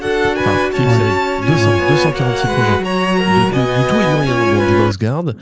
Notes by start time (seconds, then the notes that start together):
0.00 D4 F#4 A4 F#5
0.35 B4 G#5
0.71 C#4 C#5 A5
1.41 F4 G#5
1.78 B3
2.11 A#3 F#4 F#5
2.47 G#3 B4
2.79 F#3 C#5 A#5
3.18 A#4
3.52 B3 D#5 G#5
4.24 C#4 F4 C#5
4.57 B4